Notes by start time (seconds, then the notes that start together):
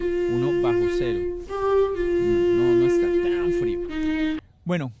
0.00 F4
1.48 G4
1.95 F4
3.89 D#4